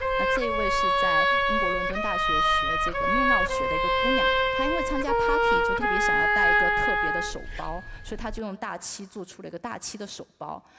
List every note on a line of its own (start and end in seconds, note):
0.00 0.39 C5
0.40 1.93 C#5
1.93 2.91 D#5
2.93 3.49 C#5
3.49 5.04 C5
5.07 5.80 A#4
5.80 7.36 G#4